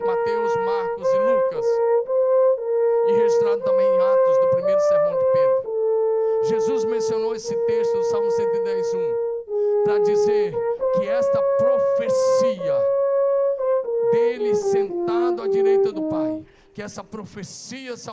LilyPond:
\new Staff \with { instrumentName = "horn" } { \time 4/4 \tempo 4 = 117 ais'2 c''4 ais'4 | c''4 ais'2 c''4~ | c''4 d''4 c''4 a'4~ | a'2~ a'8 ais'4.~ |
ais'2~ ais'8 gis'4.~ | gis'8 ais'8 c''8 cis''2 c''8~ | c''8 cis''2 c''8 ais'4 | gis'8 g'8 f'4 g'4 dis'4 | }